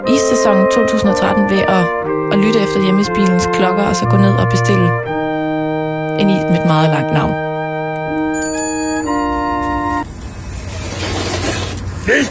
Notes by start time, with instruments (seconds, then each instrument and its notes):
0.00 tuba A3, trombone C4, horn C5, trumpet D#5
1.02 tuba A#3, trombone D4, trumpet D5
1.53 trombone D#4, horn A#4
1.79 trombone F4
2.01 tuba D#3, trombone G4
2.08 trumpet C5
3.03 tuba F3, trombone F4, horn A4
4.02 tuba A#2, horn A#4, trumpet D5
5.04 tuba D#3, trombone D#4, trumpet G5
8.07 tuba D#4
8.52 trumpet G#5
9.02 tuba D4, trombone F4, trumpet A#5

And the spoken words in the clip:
i sæsonen 2013 ved at, at lytte efter hjemmespilens klokker, og så gå ned og bestille en is med et meget langt navn. Hvis